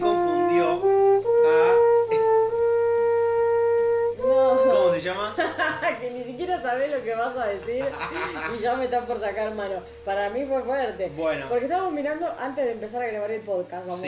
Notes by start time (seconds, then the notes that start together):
0.00 F4
0.80 G4
1.24 A#4
2.08 A4
2.49 A#4
4.19 C5
5.01 A#4